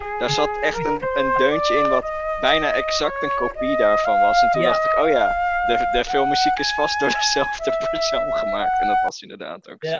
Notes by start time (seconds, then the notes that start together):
0.00 G#4
0.73 A#4
1.01 C5
1.50 D5
2.01 D#5
3.02 C#5
3.55 D#5
4.04 F5
4.54 D#5
5.01 F5
6.06 F#5
6.55 G#5
7.58 E5
8.58 F#5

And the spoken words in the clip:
daar zat echt een, een deuntje in wat bijna exact een kopie daarvan was. En toen ja. dacht ik, oh ja, de, de filmmuziek is vast door dezelfde persoon gemaakt. En dat was inderdaad ook ja.